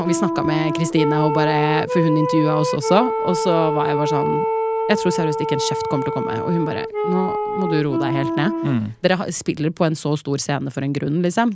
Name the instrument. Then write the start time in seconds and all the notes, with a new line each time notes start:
saxophone
0.00 E4
0.95 A4
1.86 B4
2.79 A4
6.90 G#4
7.85 E4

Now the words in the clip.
Og vi snakka med Kristine, for hun intervjua oss også. Og så var jeg bare sånn Jeg tror seriøst ikke en kjeft kommer til å komme. Og hun bare Nå må du roe deg helt ned. Mm. Dere spiller på en så stor scene for en grunn, liksom.